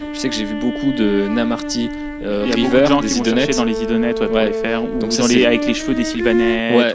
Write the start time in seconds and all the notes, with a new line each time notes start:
0.00 D4
2.39 C#4
3.20 A3
5.39 D4
5.77 D#4
6.18 F4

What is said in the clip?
Je sais que j'ai vu beaucoup de Namarty euh, Il y a River, beaucoup de gens qui vont idonettes. chercher dans les idonettes ouais, pour Ouais. les faire, ou Donc dans les- avec les cheveux des sylvanettes, Ouais.